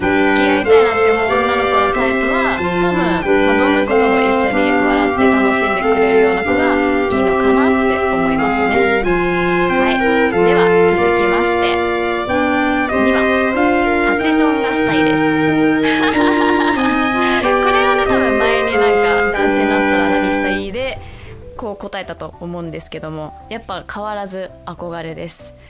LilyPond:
<<
  \new Staff \with { instrumentName = "trumpet" } { \time 4/4 \tempo 4 = 93 g''4 f''2 e''4 | a''4 g''4 f''2 | e''4 f''2 e''4~ | e''4 f''4 gis''4 g''4 |
f''2. g''4 | dis''4 f''4 g''2~ | g''8 gis''8 ais''4 gis''4 g''4 | dis''4 f''4 g''2 | }
  \new Staff \with { instrumentName = "viola" } { \time 4/4 b'4 c''4 d''4 c''4~ | c''4 b'4 c''4 g'4~ | g'4 a'4 g'2~ | g'4 gis'8 ais'8 c''4. ais'8 |
a'4 d''2. | c''4. ais'2~ ais'8~ | ais'2 dis''4 d''4 | c''2 b'2 | }
  \new Staff \with { instrumentName = "clarinet" } { \time 4/4 d'4 a'4 g'2 | f'8 e'8 d'4 c'4 d'4 | c'2 d'4 c'4~ | c'2 f'4. e'8 |
f'2. d'4 | g'4 f'4 dis'2~ | dis'4 f'4 dis'8 f'8 g'4~ | g'4 gis'4 d'2 | }
  \new Staff \with { instrumentName = "tuba" } { \time 4/4 g4 a4 b4 c'4 | f4 g4 a4 b4 | c'4 a4 b4 c'4~ | c'4 gis8 g8 f4 c'4 |
f4 ais2 b4 | c'4 d'4 dis'4 dis4 | dis'4 d'4 c'4 b4 | c'8 ais8 gis4 g2 | }
>>